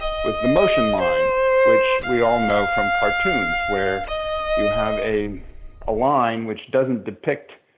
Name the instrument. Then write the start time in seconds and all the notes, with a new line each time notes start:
violin
0.00 D#5
0.99 C5
2.02 F5
4.07 D#5